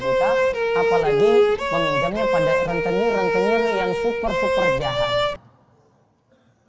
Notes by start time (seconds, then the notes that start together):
0.00 C5
0.53 A#4
1.04 G#4
1.58 C#5
2.15 C5
2.67 A#4
4.26 C5
4.81 D5